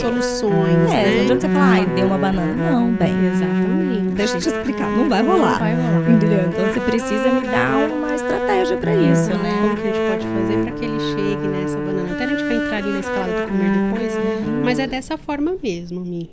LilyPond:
\new Staff \with { instrumentName = "cello" } { \time 4/4 \tempo 4 = 129 b4 e4 b,4 fis4 | b,8 cis8 dis8 e8 fis2~ | fis4 b8 a8 gis4 a4 | e2 a8 b8 c'4 |
b8 a8 b2 e4 | gis4 a4 a,4 d4~ | d2 d'4. cis'8 | b8 a8 g4 a4 d4 | }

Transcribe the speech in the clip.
Soluções, É, né? não adianta você falar, ai, Opa. deu uma banana. Não, bem. Exatamente. Deixa eu te explicar, não vai rolar. Não vai rolar. Entendeu? Então você precisa me dar uma estratégia para isso, Exato. né? Como que a gente pode fazer para que ele chegue nessa banana? Até a gente vai entrar ali na escalada do comer depois, Uhum. mas é dessa forma mesmo, Mi.